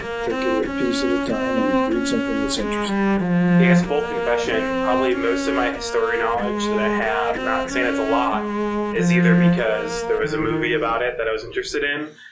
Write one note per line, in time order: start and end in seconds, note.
0.00 0.30 A#3
0.30 0.62 C4
0.66 1.29 C#4
1.30 1.92 C4
1.92 2.56 C#4
2.60 2.88 G#3
2.88 3.20 G3
3.20 3.84 F3
3.84 4.48 A#3
4.50 5.12 C4
5.12 5.74 C#4
5.74 6.38 A#3
6.40 7.02 G#3
7.02 7.34 A#3
7.37 7.69 C4
7.69 8.32 C#4
8.32 8.95 G#3
8.98 9.58 F3
9.58 10.22 A#3
10.23 10.87 D#3